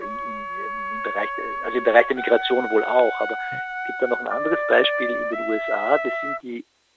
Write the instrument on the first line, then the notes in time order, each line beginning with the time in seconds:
trumpet
0.00 C#5
2.15 F#5
4.29 D5
5.32 E5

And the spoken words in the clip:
in, in, im Bereich, also im Bereich der Migration wohl auch, aber es gibt da noch ein anderes Beispiel in den USA, das sind die